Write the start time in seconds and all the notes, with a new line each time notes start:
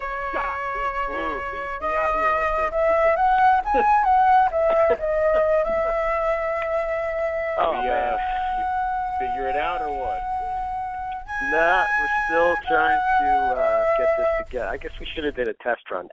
0.00 C#5
1.80 D#5
2.71 E5
3.16 F#5
3.64 G#5
4.04 F#5
4.51 E5
4.98 D#5
5.64 E5
7.67 F#5
11.26 G#5
12.65 F#5
13.55 E5